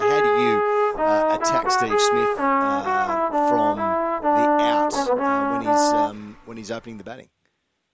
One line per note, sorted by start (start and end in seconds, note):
0.00 0.94 G#4
0.97 1.40 D#4
1.40 1.63 E4
1.65 1.88 F#4
1.89 2.36 G#4
2.37 2.84 C#4
2.84 3.08 F#4
3.08 3.31 E4
3.31 3.76 D4
3.76 4.22 E4
4.22 4.92 D4
4.94 5.05 C#4
5.05 5.16 B3
5.17 5.64 C#4
5.64 6.11 D4